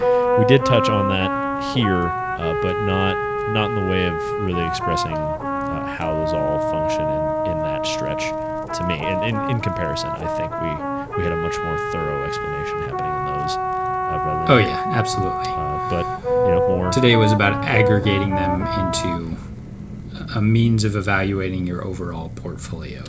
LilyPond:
\new Staff \with { instrumentName = "trombone" } { \time 4/4 \tempo 4 = 100 b4 c'4 cis'4 fis'4 | gis'2.~ gis'8 fis'8 | f'8 dis'8 cis'4 dis'2~ | dis'2~ dis'8 e'8 dis'8 cis'8 |
e'4 dis'8 e'8 cis'8 gis'4.~ | gis'4. fis'2~ fis'8~ | fis'2. b4 | e'8 d'8 cis'8 b8 cis'8 d'8 e'4 | }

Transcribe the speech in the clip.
we did touch on that here, uh, but not not in the way of really expressing uh, how those all function in in that stretch. To me, and in, in comparison, I think we we had a much more thorough explanation happening in those. uh, rather than Oh yeah, absolutely. uh, but you know more Today was about aggregating them into a means of evaluating your overall portfolio.